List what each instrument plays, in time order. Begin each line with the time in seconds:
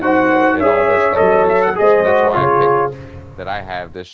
0.00 tuba D#4, trombone F#4, horn C5, trumpet F#5
0.57 tuba C#4, trombone G#4, horn C#5, trumpet E5
1.14 tuba F#3, trombone A4, trumpet D#5
1.48 trumpet E5
1.62 trumpet F#5
1.75 tuba G#3, trombone G#4, horn C5, trumpet D#5
2.05 trombone F#4
2.33 tuba C#3, trombone F4, horn G#4, trumpet C#5